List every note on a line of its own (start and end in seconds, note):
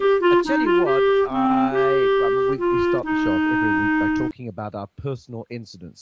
0.00 0.20 G4
0.20 0.42 F4
0.44 0.65 D#4
0.65 0.85 F4
0.85 1.28 G4
1.29 1.71 C4
1.71 2.57 G4
2.57 3.00 F4
3.03 4.31 D#4